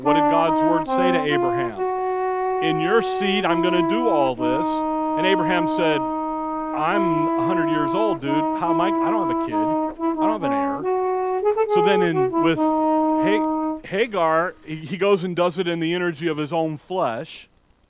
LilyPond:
\new Staff \with { instrumentName = "saxophone" } { \time 4/4 \tempo 4 = 139 d'4 dis'4 c'4 f'4 | fis'1 | e'2 dis'2~ | dis'1 |
e'2. dis'4 | e'2 dis'4 e'8 dis'8 | cis'4 fis'4. gis'16 a'16 gis'4 | fis'8 e'8 dis'2. | }